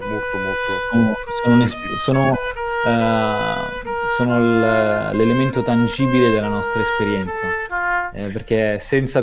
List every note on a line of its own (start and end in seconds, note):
0.00 1.26 B4
1.26 1.69 A#4
1.69 2.12 D#5
2.12 2.32 C#5
2.32 2.54 B4
2.55 2.98 A#4
2.99 3.84 B4
3.85 4.27 A#4
4.27 5.12 F4
5.12 5.52 C5
5.52 5.95 A#4
5.98 6.41 C5
6.42 7.26 A#4
7.26 7.69 A4
7.69 8.12 F4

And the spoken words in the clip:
molto, molto... Sono, sono, sono uh, sono l- l'elemento tangibile della nostra esperienza. Eh, perché senza